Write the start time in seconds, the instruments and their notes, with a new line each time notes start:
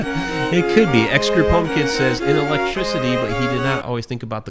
0.00 cello A#3, viola C#4, violin A#4 F#5
0.28 cello C4, viola D#4
0.54 cello C#4, viola F4, violin G#4 F5
0.84 viola G4, violin A#4
1.08 cello G#3, viola G#4, violin D#5
1.14 violin C5
1.63 cello A#3, viola C#4, violin A#4 F#5
1.93 cello C4, viola D#4
2.18 cello C#4, viola F4, violin G#4 F5
2.46 viola F#4, violin A#4
2.75 cello G#3, viola G#4, violin C5 D#5
3.03 cello C4
3.28 cello C#4, violin C#5 F5
3.56 violin F#5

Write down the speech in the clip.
It could be. X Group Home Kid says in electricity, but he did not always think about the